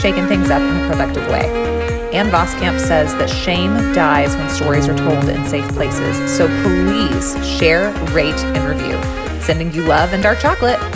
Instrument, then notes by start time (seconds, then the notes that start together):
double bass
0.00 C#4
1.19 A#3
2.32 C4
3.52 C#4
4.62 C#3
5.83 C#4
8.09 C4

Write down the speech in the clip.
shaken things up in a productive way. Ann Voskamp says that shame dies when stories are told in safe places. So please share, rate, and review. Sending you love and dark chocolate.